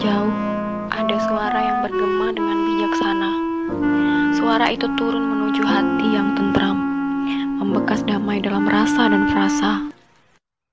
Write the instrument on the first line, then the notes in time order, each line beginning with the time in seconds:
clarinet
0.00 G#3
0.94 A3
1.42 B3
1.88 F#4
2.33 E4
3.78 D4
4.75 C#4
8.52 D4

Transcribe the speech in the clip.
jauh, ada suara yang bergema dengan bijaksana. Suara itu turun menuju hati yang tentram, membekas damai dalam rasa dan frasa.